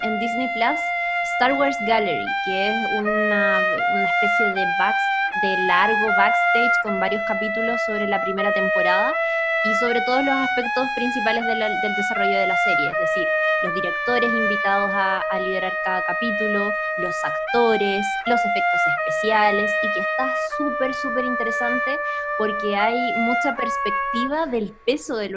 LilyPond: \new Staff \with { instrumentName = "trumpet" } { \time 4/4 \tempo 4 = 79 f''2. g''4 | dis''4 f''4 g''4 gis''4 | f''4 e''2 dis''4 | e''4 fis''4 gis''4 fis''4 |
f''4 dis''4 d''2 | dis''2. g''4 | f''4 dis''2 d''4~ | d''2 f''4 cis''4 | }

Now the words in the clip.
en Disney Plus Star Wars Gallery, que es una, una especie de, back, de largo backstage con varios capítulos sobre la primera temporada y sobre todo los aspectos principales del desarrollo de la serie, es decir, los directores invitados a, liderar cada capítulo, los actores, los efectos especiales, y que está súper, súper interesante porque hay mucha perspectiva del peso del